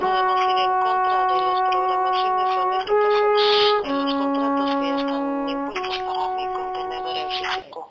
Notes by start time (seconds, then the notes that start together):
0.00 F#4
2.87 G#4
3.83 C#4
5.74 F#4